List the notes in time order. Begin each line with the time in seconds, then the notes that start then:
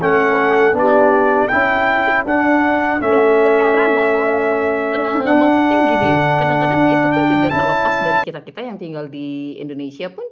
0.00 A3 C#4 A4 F#5
0.72 B3 D4 D5
0.79 G4
1.48 C#4 E4 A4 G5
2.25 D4 F#5
3.00 A3 C#4 E5
5.24 D4 F#5
6.01 D3
6.73 D4
7.12 G5
7.49 C#4 E4 A5